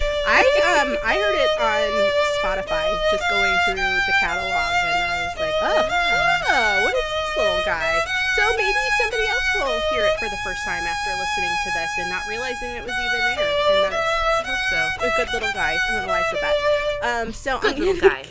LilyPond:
\new Staff \with { instrumentName = "violin" } { \time 4/4 \tempo 4 = 112 d''2 dis''4 d''4~ | d''4 dis''4 f''4 g''4 | f''2 dis''4 f''4 | fis''4 dis''4. e''8 fis''4 |
gis''4 fis''4 dis''4 gis''4~ | gis''1 | fis''4 d''4 e''4 fis''4 | e''8 fis''16 g''16 fis''4 e''8 d''4. | }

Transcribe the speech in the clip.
I um I heard it on Spotify, just going through the catalog, and I was like, oh, Ah. oh, what is this little guy? So maybe somebody else will hear it for the first time after listening to this and not realizing it was even there, and that it's I hope so. a good little guy. I don't know why I said that. Um, so Good I'm little guy.